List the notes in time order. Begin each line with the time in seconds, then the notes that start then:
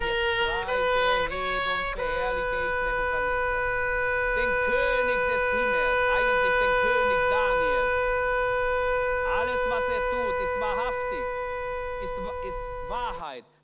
0.00 A#4
0.67 B4
1.30 C#5
1.98 B4